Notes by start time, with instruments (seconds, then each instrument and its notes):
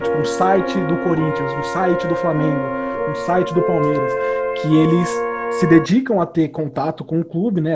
0.00 tuba A#3, trombone C#4, horn F4, trumpet A#4
0.59 tuba C4
1.18 tuba C#4, trombone F4, horn A#4
1.78 horn C5
2.34 tuba C4, horn C#5
2.95 tuba A#3
3.53 tuba A3, trumpet C5, horn C5
4.69 tuba A#3, horn A#4, trumpet C#5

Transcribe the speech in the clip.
Tipo um site do Corinthians, um site do Flamengo, um site do Palmeiras, que eles se dedicam a ter contato com o clube, né?